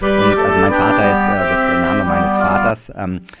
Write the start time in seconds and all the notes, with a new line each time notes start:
0.01 G3 G4 B4 D5
0.36 A3 A4
0.67 B3 D4 G4
1.01 G3 B3
1.35 C4 E5
2.04 G3 B3 D5
2.38 F4